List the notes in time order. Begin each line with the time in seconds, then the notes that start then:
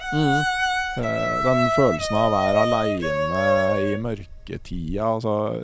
0.00 F#5
1.03 E5
1.98 D#5
3.01 C#5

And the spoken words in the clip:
Mm. Eh, den følelsen av å være aleine i mørketida, altså,